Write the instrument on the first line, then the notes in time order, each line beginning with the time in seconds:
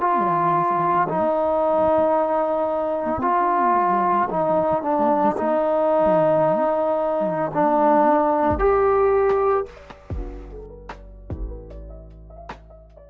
trombone
0.00 F4
1.08 D#4
3.21 F4
4.30 D#4
4.82 D4
5.37 D#4
7.54 D4
8.58 G4